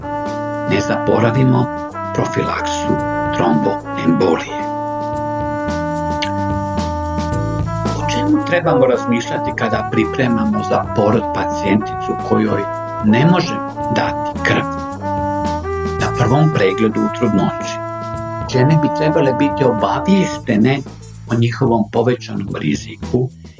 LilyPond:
\new Staff \with { instrumentName = "trombone" } { \time 4/4 \tempo 4 = 94 d'2. e'4 | d'2 cis'4 d'4~ | d'1 | e'8 d'8 cis'8 b8 cis'8 d'8 fis'8 g'8 |
cis'8 fis'8 e'8 d'4 fis'4 e'8~ | e'8 d'8 cis'8 d'4 cis'4 d'8~ | d'8 g'2 e'4.~ | e'4 d'2. | }